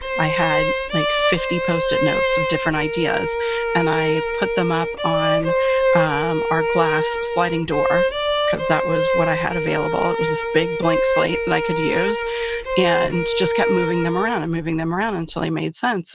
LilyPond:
\new Staff \with { instrumentName = "violin" } { \time 4/4 \tempo 4 = 133 c''2 d''4 c''4~ | c''2 ais'2~ | ais'2. d''4 | c''4. ais'2~ ais'8~ |
ais'4 c''4 d''4 c''4~ | c''4 ais'2. | c''4 ais'2. | c''4 ais'2. | }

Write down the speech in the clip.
I had like 50 post it notes of different ideas, and I put them up on um, our glass sliding door because that was what I had available. It was this big blank slate that I could use and just kept moving them around and moving them around until they made sense.